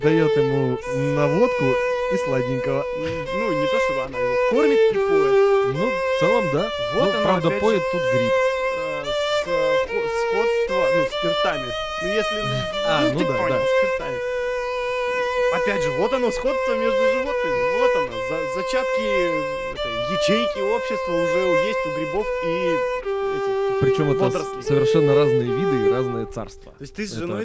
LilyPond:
\new Staff \with { instrumentName = "violin" } { \time 4/4 \tempo 4 = 73 a'4 b'2. | c''4 b'8 a'8 g'4 c''4 | d''4 c''2 d''8 c''8 | ais'4 c''8 d''8 dis''4. d''8 |
c''4 b'2. | c''4 b'4 c''2 | d''4 c''2 b'4 | g'2 a'4 g'4 | }